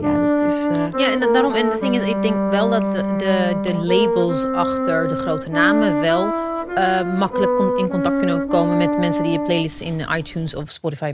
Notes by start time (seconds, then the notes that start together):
0.00 D4
0.92 C4
1.20 A#3
1.48 A3
1.80 G3
3.86 A#3
4.26 C4
5.51 D4
6.07 E4
6.66 F4
7.30 B3
7.88 C#4
8.47 D4